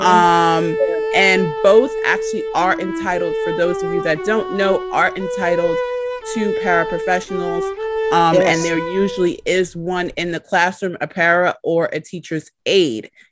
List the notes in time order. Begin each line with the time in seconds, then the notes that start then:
0.00 A4
2.58 E4
3.13 A4
3.63 G4
4.15 F#4
5.19 B4
6.20 A4
7.28 G4
7.77 A4
8.27 B4